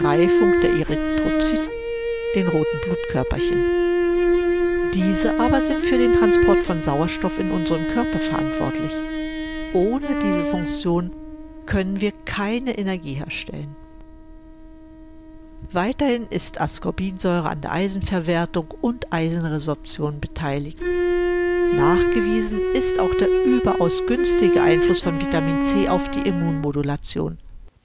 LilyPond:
\new Staff \with { instrumentName = "viola" } { \time 4/4 \tempo 4 = 72 f'4 dis'4 ais'2 | f'2 dis'4 f'4 | dis'1 | d'4 dis'2.~ |
dis'1~ | dis'1~ | dis'4 f'2 fis'4~ | fis'4 f'4 cis'2 | }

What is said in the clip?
Reifung der Erythrozyten, den roten Blutkörperchen. Diese aber sind für den Transport von Sauerstoff in unserem Körper verantwortlich. ohne diese Funktion können wir keine Energie herstellen. Weiterhin ist Ascorbinsäure an der Eisenverwertung und Eisenresorption beteiligt. Nachgewiesen ist auch der überaus günstige Einfluss von Vitamin C auf die Immunmodulation.